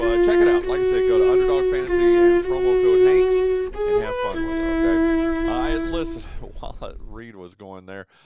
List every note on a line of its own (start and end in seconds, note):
0.00 0.62 F4
0.62 1.86 F#4
1.87 2.43 F4
2.43 3.67 F#4
3.73 4.03 G#4
4.03 4.34 B4
4.34 6.19 E4